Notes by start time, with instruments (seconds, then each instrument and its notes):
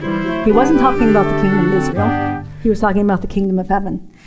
0.00 tuba E3, clarinet G3, violin E4, oboe C5
0.22 tuba F#3, clarinet A3
0.46 tuba G3, clarinet B3, violin D4, oboe B4
0.72 clarinet C4, violin G4
0.96 tuba D3, clarinet D4, oboe A4
1.21 clarinet A3
1.45 clarinet D4, violin F#4
1.70 clarinet C4
1.93 tuba G2, clarinet B3, violin D4, oboe G4